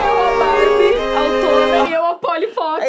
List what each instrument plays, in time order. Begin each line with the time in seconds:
0.00 cello A#3, viola G4, violin A#4 C#5
0.51 violin G#4
0.94 cello C4, viola G#4, violin C5 D#5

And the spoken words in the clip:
e eu, a Barbie, a Autona, e eu, a Polly Pocket.